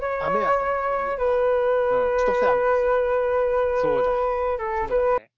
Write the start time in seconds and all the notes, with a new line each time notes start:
0.00 C#5
1.17 B4
4.58 A4
4.89 B4